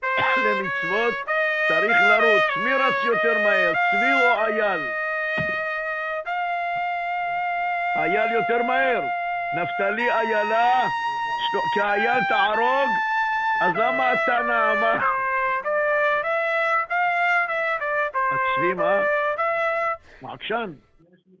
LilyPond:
\new Staff \with { instrumentName = "trumpet" } { \time 4/4 \tempo 4 = 96 c''4 cis''4 dis''4 f''8 dis''8 | cis''4 dis''4 f''4 dis''4~ | dis''2 f''2~ | f''1 |
ais''2. g''4 | a''2 e''4 d''4 | c''4 d''4 e''4 f''4 | e''8 d''8 c''4 d''4 e''4 | }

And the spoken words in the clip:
למצוות צריך לרוץ. מי רץ יותר מהר, צבי או אייל? אייל יותר מהר. נפתלי איילה, כאייל תערוג, אז למה התנא אמר? הצבי מה? מעקשן.